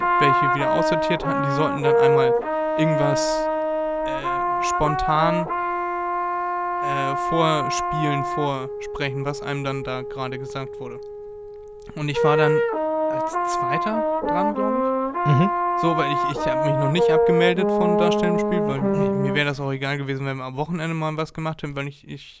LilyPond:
\new Staff \with { instrumentName = "trombone" } { \time 4/4 \tempo 4 = 99 f'4 dis'4 cis'4 ais4 | dis'2. f'4 | fis'8 dis'8 f'2.~ | f'2 gis'2~ |
gis'1 | ais'4 dis'4 f'4 dis'8 d'8 | c'4 f'2 dis'4 | ais4 gis2 g4 | }